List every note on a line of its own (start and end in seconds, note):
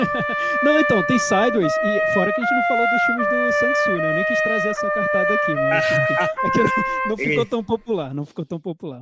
0.00 1.58 D5
1.61 2.40 D#5
2.41 3.18 F5
3.18 3.96 D5
3.96 4.75 D#5
4.76 5.55 D5
5.55 6.34 D#5
6.37 7.16 C5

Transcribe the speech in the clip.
não, então, tem Sideways, e fora que a gente não falou dos filmes do Sang-Soo, né? Eu nem quis trazer essa cartada aqui, mas é que não ficou tão popular, não ficou tão popular.